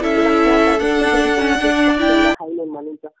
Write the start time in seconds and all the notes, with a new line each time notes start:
0.00 C#4 E4 A4 E5
0.79 D4 F#5
1.37 C#4
1.60 D4 D5
1.98 E4 G5